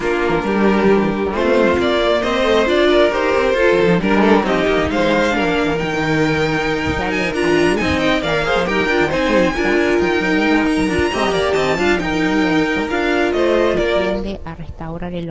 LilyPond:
<<
  \new Staff \with { instrumentName = "violin" } { \time 4/4 \tempo 4 = 135 ais'2. c''4 | d''4 dis''4 d''4 c''4~ | c''4 ais'4 dis''4 f''4~ | f''4 g''2. |
gis''8 ais''4 gis''8 g''8 f''4 g''8~ | g''8 gis''2 g''4. | ais''2 a''4 g''4~ | g''4 f''4 dis''4 d''4 | }
  \new Staff \with { instrumentName = "violin" } { \time 4/4 f'4 g'2 f'4~ | f'4 c''4. ais'4. | a'4 ais'8 a'8 g'4 c''4 | ais'1~ |
ais'4. dis''4 d''8 c''8 ais'8~ | ais'8 c''4 ais'2~ ais'8~ | ais'4 dis''8 d''8 dis''8 f''8 ais'4~ | ais'2 c''4 ais'4 | }
  \new Staff \with { instrumentName = "viola" } { \time 4/4 d'2. c'4~ | c'8 ais4 a8 f'4 g'4 | f'8. dis'16 d'4 dis'2 | d'4 dis'2.~ |
dis'8 f'4 dis'4 ais'8 gis'8 g'8 | f'8 dis'4 f'4. dis'4~ | dis'8 f'8 g'4. f'8 dis'4~ | dis'4 f'2. | }
  \new Staff \with { instrumentName = "cello" } { \time 4/4 ais4 g2 a4 | ais4 c'4 d'4 dis'8 c'8 | f'8 f8 g4 c'8 ais8 gis4 | ais4 dis2~ dis8 dis'8~ |
dis'8 d'4 c'4 ais4 dis'8 | d'8 c'4 d'4 dis'4.~ | dis'8 d'8 c'8 ais8 c'8 d'8 dis'4~ | dis'4 d'4 a4 ais4 | }
>>